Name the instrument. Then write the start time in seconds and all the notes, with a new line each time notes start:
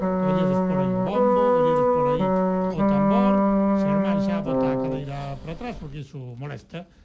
bassoon
0.00 F#3
1.12 B3
2.18 F#3
2.77 G3
4.43 C3